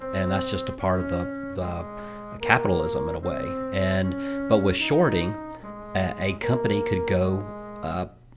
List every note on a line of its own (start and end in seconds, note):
0.00 0.77 C4
0.77 1.57 C#4
1.60 2.40 G#3
2.40 3.20 A#3
3.21 4.00 C4
4.00 4.79 C#4
4.79 5.59 D#4
5.62 6.40 G#3
6.40 7.18 A#3
7.18 7.98 G#3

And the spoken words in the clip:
And that's just a part of the, the capitalism in a way. And but with shorting, a, a company could go uh,